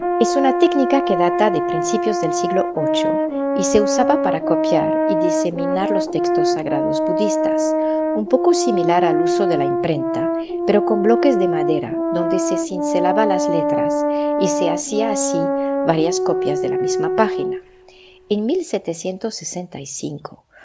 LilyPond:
\new Staff \with { instrumentName = "horn" } { \time 4/4 \tempo 4 = 109 f'1~ | f'4 dis'4 cis'2 | dis'2 cis'8 dis'8 f'4 | dis'2. f'4~ |
f'2 e'4 f'4~ | f'4. e'4. d'4~ | d'2. cis'4~ | cis'4 fis'2. | }